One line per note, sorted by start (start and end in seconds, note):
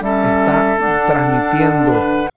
0.00 0.77 G3
0.00 0.77 C#4
0.00 1.92 A4
0.00 0.79 E5
0.77 2.30 D4
0.77 1.55 D4
0.77 2.30 F#5
1.57 2.30 D3
1.92 2.30 B4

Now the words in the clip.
está transmitiendo